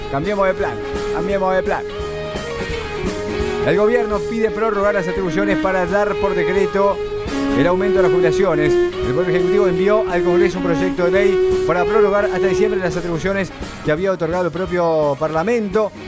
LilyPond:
\new Staff \with { instrumentName = "viola" } { \time 4/4 \tempo 4 = 148 gis'1~ | gis'2 ais'4 gis'4~ | gis'1 | ais'4 dis'4 gis'2~ |
gis'2 cis'4 fis'4~ | fis'4 f'4 fis'2~ | fis'4 f'4 cis'4 fis'4~ | fis'4 gis'4 fis'2 | }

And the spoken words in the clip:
Cambiemos de plan. Cambiemos de plan. El gobierno pide prorrogar las atribuciones para dar por decreto el aumento de las jubilaciones. El Poder Ejecutivo envió al Congreso un proyecto de ley para prorrogar hasta diciembre las atribuciones que había otorgado el propio Parlamento